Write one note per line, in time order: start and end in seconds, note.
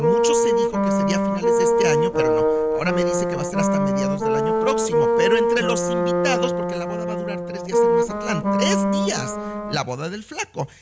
0.00 0.70 A#3
0.71 1.40 G3
1.40 2.10 A#3
2.12 2.82 D#3
2.83 3.52 F3
3.52 4.19 G3
4.19 4.89 A3
4.90 5.58 A#3
5.58 7.68 F3
7.71 8.05 A#3
8.08 8.42 G#3
8.42 9.10 G3
9.10 9.77 G#3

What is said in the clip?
Mucho se dijo que sería a finales de este año, pero no. Ahora me dice que va a ser hasta mediados del año próximo. Pero entre los invitados, porque la boda va a durar tres días en Mazatlán, tres días, la boda del Flaco.